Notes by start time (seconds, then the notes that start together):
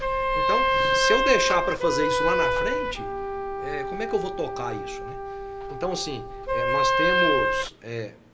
0.00 C5
1.80 B4
2.94 G4
6.47 C5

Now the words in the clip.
Então, se eu deixar para fazer isso lá na frente, é, como é que eu vou tocar isso? Né? Então, assim, é, nós temos é,